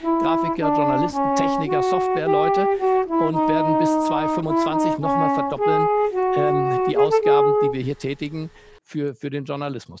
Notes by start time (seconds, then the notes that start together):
0.00 E4
0.58 D4
1.10 C#4
1.65 F#4
2.21 G4
2.77 F#4
3.06 E4
3.30 D#4
4.44 E4
4.69 D#4
4.98 C#4
5.57 G#4
6.10 F#4
6.94 G#4
7.09 A4
7.20 G#4